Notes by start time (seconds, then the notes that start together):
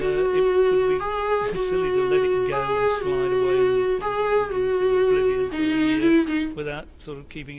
0.00 F#4
0.99 G#4
1.54 F#4
2.51 G#4
3.00 F#4
4.01 G#4
4.50 F#4
5.51 D#4
6.01 E4
6.26 D#4